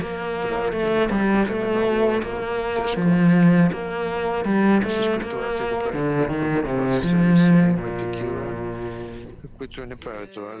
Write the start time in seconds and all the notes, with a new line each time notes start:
0.00 A#3
0.72 A3
1.10 G3
1.47 A3
2.23 A#3
2.96 F3
3.71 A#3
4.44 G3
4.83 A3
5.22 A#3
5.93 D3
6.28 D#3
6.64 C3
7.02 F3
7.76 A#2